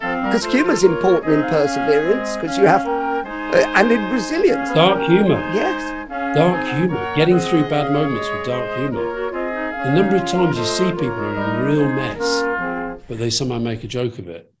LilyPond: <<
  \new Staff \with { instrumentName = "flute" } { \time 4/4 \tempo 4 = 148 f''4 c''4 cis''4 dis''8 f''16 fis''16 | f''4 dis''4 f''4 g''4 | gis''2. f''4 | g''4 gis''2 f''4 |
gis''8 fis''16 gis''16 fis''2 f''4 | dis''2 cis''4 dis''4 | f''2 dis''4 cis''4 | dis''4 c''4 ais'4 gis'4 | }
  \new Staff \with { instrumentName = "oboe" } { \time 4/4 a'8 ais'8 c''8 a'8 ais'4 gis'4~ | gis'2. ais'4 | c''2. gis'4 | ais'4 c''2 gis'4~ |
gis'4 cis''4 dis''4. cis''8~ | cis''4 c''4 ais'4 gis'4~ | gis'4. ais'8 c''4 ais'4~ | ais'4 gis'4 f'2 | }
  \new Staff \with { instrumentName = "clarinet" } { \time 4/4 c'4 f'2 dis'4 | cis'4 gis4 cis'2 | dis'2. cis'4~ | cis'4 dis'2 cis'4 |
dis'4 ais'4 gis'2~ | gis'2 f'8 fis'8 f'8 dis'8 | cis'8 dis'8 f'2. | dis'2 cis'4 c'4 | }
  \new Staff \with { instrumentName = "bassoon" } { \time 4/4 f8 g8 a8 f8 ais4 c'4 | cis'4 c'4 cis'4 ais4 | gis2. cis'8 b8 | ais4 gis2 cis'4 |
c'4 ais4 c'4 cis'4 | gis2 ais4 c'4 | cis'2 a4 ais8 gis8 | g4 gis4 ais4 f4 | }
>>